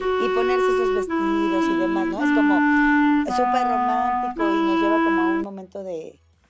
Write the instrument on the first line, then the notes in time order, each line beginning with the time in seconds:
clarinet
0.00 F#4
1.07 E4
2.17 D4
3.26 B3
4.36 E4